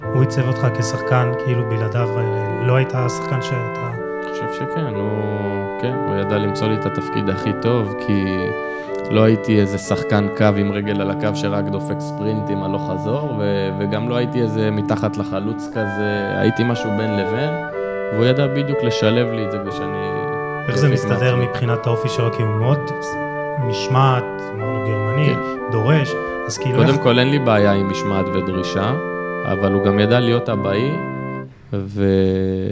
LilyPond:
<<
  \new Staff \with { instrumentName = "trumpet" } { \time 4/4 \tempo 4 = 61 a'2 b'4 c''4 | a'4 b'4 a'2 | d''4 e''2 fis''4~ | fis''1 |
g''4 fis''4 e''2 | d''2 cis''4 d''4 | b'4 e''4 d''4 b'4 | c''4 d''2 c''4 | }
  \new Staff \with { instrumentName = "horn" } { \time 4/4 e'4. fis'8 g'2 | a'4. g'4. fis'4~ | fis'4 b'4 a'2~ | a'1~ |
a'4 d''2 cis''4 | a'4 b'4 a'2 | g'2~ g'8 f'8 g'4~ | g'4 a'4 g'8 f'8 e'4 | }
  \new Staff \with { instrumentName = "trombone" } { \time 4/4 c'2 d'4 e'4 | d'1~ | d'2 cis'4 d'4~ | d'1 |
e'4 d'4 b'4 a'8 g'8 | fis'4 g'8 fis'8 e'4 d'4~ | d'4 c'4 d'8 c'8 d'4 | c'2 b4 g4 | }
  \new Staff \with { instrumentName = "tuba" } { \time 4/4 a,4 a4 g8 f8 e4 | fis4 g4 d4 d'8 c'8 | b8 a8 g4 a4 d4~ | d2. d'4 |
cis'4 b8 a8 g4 a4 | d4 g4 a8 g8 fis8 d8 | g4 c'4 b8 a8 g8 f8 | e4 f4 g4 c4 | }
>>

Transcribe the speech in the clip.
הוא עיצב אותך כשחקן, כאילו בלעדיו אה, לא היית השחקן שאתה... אני חושב שכן, הוא, כן, הוא ידע למצוא לי את התפקיד הכי טוב, כי לא הייתי איזה שחקן קו עם רגל על הקו שרק דופק ספרינטים הלוך חזור, ו- וגם לא הייתי איזה מתחת לחלוץ כזה, הייתי משהו בין לבין, והוא ידע בדיוק לשלב לי את זה כדי שאני... איך זה מסתדר. מבחינת האופי שלו? כי הוא מאוד משמעת, אמרנו גרמני, כן. דורש, אז כאילו... קודם איך- כל, אין לי בעיה עם משמעת ודרישה, אבל הוא גם ידע להיות אבאי, ו...